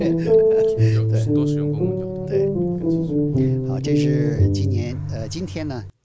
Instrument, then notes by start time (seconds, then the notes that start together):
tuba
0.00 E3
0.26 A3
0.76 A2
1.25 D3
1.79 F#3
2.30 G3
2.54 F3
2.83 E3
3.07 D3
3.33 C3
3.83 D3
4.36 G2